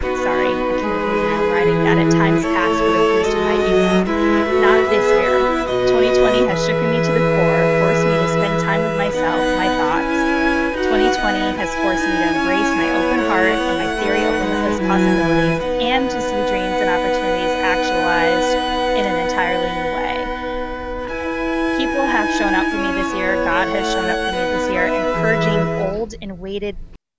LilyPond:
<<
  \new Staff \with { instrumentName = "violin" } { \time 4/4 \tempo 4 = 74 b'2. cis''4 | dis''4 e''2 dis''4 | e''2.~ e''16 fis''8.~ | fis''16 gis''4 fis''4 gis''4.~ gis''16~ |
gis''16 fis''2 gis''4 fis''8.~ | fis''1~ | fis''2 gis''2~ | gis''4 fis''4. e''4. | }
  \new Staff \with { instrumentName = "violin" } { \time 4/4 fis'4 gis'2 a'4~ | a'4 b'2.~ | b'1~ | b'2.~ b'16 cis''8.~ |
cis''4~ cis''16 b'2~ b'8.~ | b'1~ | b'1 | cis''2 b'2 | }
  \new Staff \with { instrumentName = "viola" } { \time 4/4 dis'2 e'2 | fis'4 e'8 fis'8 gis'8 fis'16 e'16 fis'4 | gis'2.~ gis'16 dis'8.~ | dis'16 e'4 fis'8 dis'8 e'4.~ e'16~ |
e'4~ e'16 dis'4 e'4 dis'8.~ | dis'1~ | dis'2 e'2~ | e'2 dis'4 gis'4 | }
  \new Staff \with { instrumentName = "cello" } { \time 4/4 b4 gis4 e4 a4 | gis8 fis8 gis8 a8 b4 b,4 | e2.~ e16 b8.~ | b16 cis'4 dis'8 b8 e'8 dis'8 cis'8 b16~ |
b16 a8 b16 a8. gis8 fis8 e8 b8.~ | b1~ | b2 e'4 dis'4 | cis'8 b8 a4 b4 e4 | }
>>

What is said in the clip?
sorry, I can't even read my own writing, that at times past would have boosted my ego. Not this year. 2020 has shooken me to the core, forced me to spend time with myself, my thoughts, 2020 has forced me to embrace my open heart and my theory of limitless possibilities and to see dreams and opportunities actualized in an entirely new way. People have shown up for me this year. God has shown up for me this year, and purging old and weighted